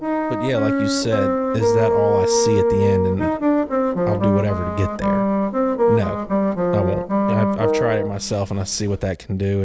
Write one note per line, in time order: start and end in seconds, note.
0.00 0.52 D#4
0.52 1.04 C#4
1.10 1.59 C4
1.59 3.16 A#3
3.18 3.39 D#4
3.39 3.65 D4
3.69 3.94 C4
3.94 4.18 F3
4.18 4.44 G3
4.47 4.99 G#3
5.00 5.51 G3
5.51 5.77 C4
5.77 5.99 A#3
5.99 6.25 G#3
6.29 6.55 G3
6.55 7.07 F3
7.08 7.58 G3
7.58 8.10 D#3